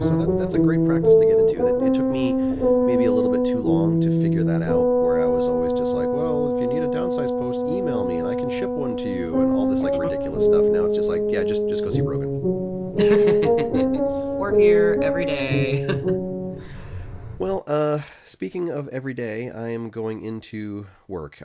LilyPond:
\new Staff \with { instrumentName = "tuba" } { \time 4/4 \tempo 4 = 116 e8 fis8 e4 a4 b8 c'8~ | c'4 b2 e4~ | e4 b2.~ | b1~ |
b2 c'4 cis'4 | gis2. cis4 | fis4 gis4 ais8 c'8 cis'4 | gis4 cis'4 cis4 fis4 | }